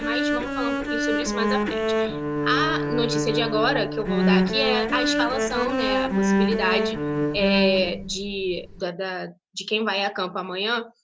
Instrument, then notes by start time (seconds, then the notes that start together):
cello
0.00 D4
0.43 C#4
0.85 D4
1.25 G#3
1.69 A3
2.09 D3
4.06 F#3
4.48 A3
4.89 D4
5.31 A3
5.51 B3
5.69 C4
6.10 G3
6.53 A3
6.94 D3
7.40 G3